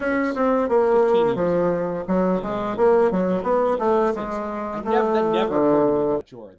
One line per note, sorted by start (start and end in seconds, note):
0.00 0.34 C#4
0.34 0.68 C4
0.68 1.35 A#3
1.35 2.04 F3
2.07 2.41 F#3
2.42 2.76 G#3
2.76 3.11 A#3
3.11 3.43 F#3
3.43 3.77 B3
3.78 4.13 A3
4.14 4.83 G#3
4.84 5.49 A3
5.49 6.18 D3